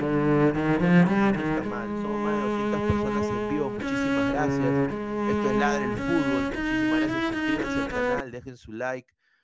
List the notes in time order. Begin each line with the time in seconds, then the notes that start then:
0.00 D3
0.54 D#3
0.80 F3
1.07 G3
1.35 D#3
1.62 G#3
3.82 C#4
4.36 C#3
4.89 G#3
5.97 C#4
6.54 D#4
7.09 E4
7.33 D#4
7.62 C#4
7.90 B3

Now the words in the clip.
Eso no, no, no está mal. Somos más de 200 personas en vivo. Muchísimas gracias. Esto es Ladre el Fútbol. Muchísimas gracias. Suscríbanse al canal, dejen su like.